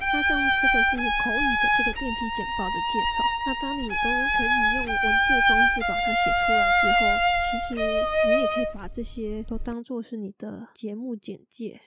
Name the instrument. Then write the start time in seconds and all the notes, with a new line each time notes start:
violin
0.00 G5
0.97 G#5
1.95 A#5
3.89 G#5
4.87 G5
5.80 F5
7.76 D#5